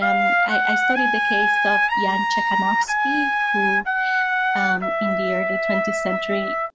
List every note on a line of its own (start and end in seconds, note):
0.00 0.48 F5
0.48 0.95 F#5
0.95 1.89 G#5
1.89 2.84 A#5
2.87 3.82 G#5
3.84 4.80 F#5
4.81 6.70 E5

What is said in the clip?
um, I, I, studied the case of Jan Czekanowski, who um, in the early 20th century